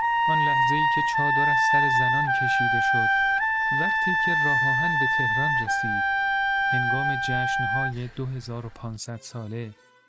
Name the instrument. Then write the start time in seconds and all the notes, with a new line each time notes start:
clarinet
0.00 A#5
1.13 A5
2.26 G5
3.39 A5
5.66 G5